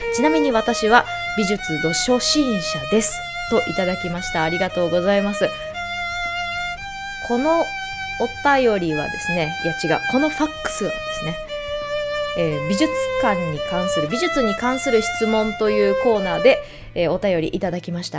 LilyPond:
\new Staff \with { instrumentName = "violin" } { \time 4/4 \tempo 4 = 115 ais'4 dis''4 f''4 fis''4 | dis''2 f''2 | fis''4 dis''2 f''4~ | f''4 g''2.~ |
g''4 gis''4 g''2 | dis''2 d''2 | c''2 d''4 e''4 | f''2 c''4 d''4 | }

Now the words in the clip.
ちなみに私は美術度初心者ですといただきました。ありがとうございます。このお便りはですねいや違う。このファックスはですねえー、美術館に関する美術に関する質問というコーナーで、えー、お便りいただきました。